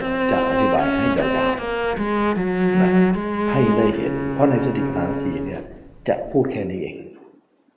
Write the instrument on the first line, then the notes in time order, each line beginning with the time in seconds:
cello
0.00 C4
0.79 C#4
1.20 C4
1.58 A#3
1.97 G#3
2.36 F#3
3.14 G#3
3.95 C#3